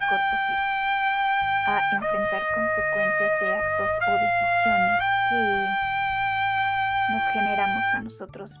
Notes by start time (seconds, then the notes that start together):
0.00 G5
2.00 D#5
4.00 F5
5.00 G5